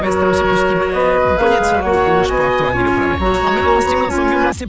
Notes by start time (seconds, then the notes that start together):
0.00 F#3 F#4 A#4 C#5
0.92 B3 B4 D#5
1.37 A#3 G#4 F5
1.59 G#3
1.81 A#3 F#4 C#5 F#5
2.27 B3 D#5 G#5
2.71 C#4 F4 C#5
3.19 F#3 F#4 A#5
3.41 G#3
3.63 A#3
3.84 B3
4.07 C#4 F4 G#5
4.31 B4